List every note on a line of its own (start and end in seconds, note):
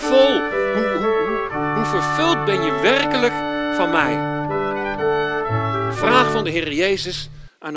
0.00 0.50 D4
0.00 0.51 A4
0.00 1.00 D5
0.00 0.50 F#5
0.50 1.00 G3
0.50 1.01 B4
0.50 1.50 E5
1.00 1.49 A3
1.00 1.25 A4
1.00 1.49 C#5
1.25 1.50 G4
1.49 2.51 D3
1.49 2.48 F#4
1.49 4.46 A4
1.49 2.48 D5
2.48 3.00 A3
2.48 2.98 C#4
2.48 2.97 E5
2.99 3.99 D4
2.99 5.48 D4
2.99 4.48 F#5
4.00 4.47 D3
4.47 4.97 G3
4.47 4.98 B4
4.47 4.74 E5
4.74 4.84 F#5
4.84 4.96 G5
4.97 5.47 A3
4.97 5.73 A4
4.97 5.44 F#5
5.44 5.98 A2
5.44 5.98 C#4
5.44 5.93 E5
5.73 5.96 G4
5.94 6.48 D3
5.94 6.47 A3
5.94 6.46 F#4
5.94 6.44 D5